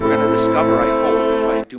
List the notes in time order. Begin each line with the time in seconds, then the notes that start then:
0.00 A2 C4 E4 A4
0.82 A3